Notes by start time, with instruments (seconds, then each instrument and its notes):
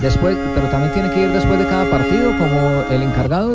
0.00 cello C#4, viola C#4, violin G#4 F5
2.74 viola D#4